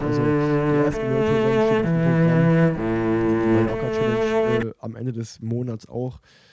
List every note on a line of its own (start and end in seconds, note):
0.00 0.92 D3
0.92 1.83 A3
1.83 2.76 E3
2.77 3.68 A2
3.68 4.60 A3